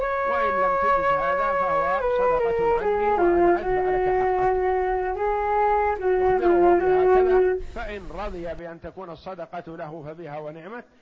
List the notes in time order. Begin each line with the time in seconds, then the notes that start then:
0.00 C#5
2.00 B4
2.39 A#4
2.80 G#4
3.17 F4
3.60 F#4
5.16 G#4
5.99 F#4
6.40 F4
6.79 F#4